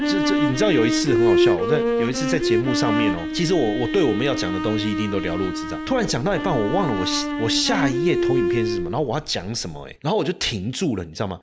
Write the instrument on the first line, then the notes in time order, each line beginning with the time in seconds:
viola
0.00 D4
0.53 D#4
1.06 F4
1.58 A#3
2.13 C4
2.39 F4
2.64 D4
3.16 D#4
6.33 D4
7.64 C#4
7.91 F4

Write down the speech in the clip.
这这你知道有一次很好笑，我在有一次在节目上面哦，其实我我。对我们要讲的东西一定都了如指掌。突然讲到一半，我忘了我我下一页投影片是什么，然后我要讲什么哎，然后我就停住了，你知道吗？